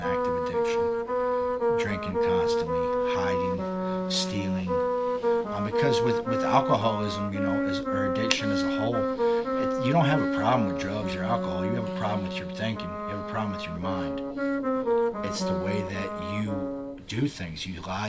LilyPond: \new Staff \with { instrumentName = "bassoon" } { \time 4/4 \tempo 4 = 113 b4 ais4 b4 ais8 gis8 | ais4 b4.~ b16 fis4~ fis16~ | fis8. b4 ais8 gis8 ais4 c'16~ | c'8. gis4 cis'4 c'4 cis'16~ |
cis'8. c'8 ais8 c'4 cis'4 cis16~ | cis8. fis2.~ fis16 | gis2 cis4 cis'8 c'8 | ais8 gis8 fis4 gis4 cis4 | }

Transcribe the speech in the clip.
active addiction, drinking constantly, hiding, stealing. Um, because with with alcoholism, you know, as or addiction as a whole, it, you don't have a problem with drugs or alcohol. You have a problem with your thinking. You have a problem with your mind it's the way that you do things. You lie,